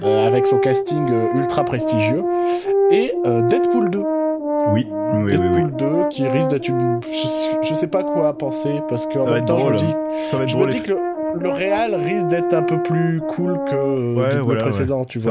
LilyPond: \new Staff \with { instrumentName = "horn" } { \time 4/4 \tempo 4 = 137 g'2 f'2 | dis'4 f'4 g'4 f'4~ | f'4 dis'4 d'4 dis'4 | f'4 dis'8 d'8 c'4 f'4 |
dis'2 d'4 dis'4~ | dis'1~ | dis'4 f'8 dis'8 cis'8 dis'8 f'4~ | f'2 dis'8 cis'4. | }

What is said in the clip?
euh, avec son casting ultra prestigieux. Et euh, Deadpool 2. Oui. Deadpool oui. 2 qui risque d'être une. Je, je sais pas quoi penser parce qu'en même temps, drôle. je me dis, je me dis que le, le réal risque d'être un peu plus cool que Ouais, le voilà, précédent, tu Ça